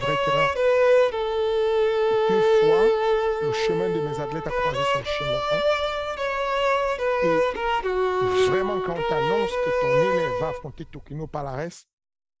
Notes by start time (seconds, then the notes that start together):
0.00 C#5
0.55 B4
1.11 A4
4.48 B4
4.74 C#5
5.05 D5
6.16 C#5
6.98 B4
7.55 A#4
7.82 F#4
8.95 A#4
9.50 B4